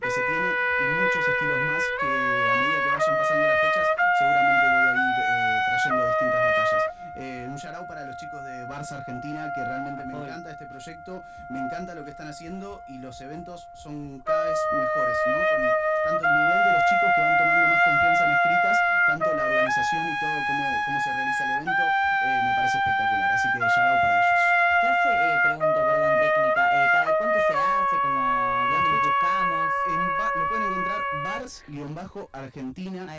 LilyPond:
\new Staff \with { instrumentName = "trumpet" } { \time 4/4 \tempo 4 = 61 b'2 cis''4 dis''4 | f''4 fis''4 dis''4 f''4~ | f''1~ | f''2~ f''8 dis''4.~ |
dis''8 f''2. dis''8 | gis''2 g''2 | f''2 dis''4 f''8 dis''8 | cis''1 | }